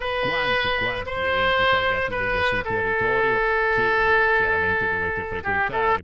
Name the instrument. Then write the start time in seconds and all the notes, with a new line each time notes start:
oboe
0.00 B4
1.05 C5
2.10 B4
2.64 A4
5.43 G4
5.72 A4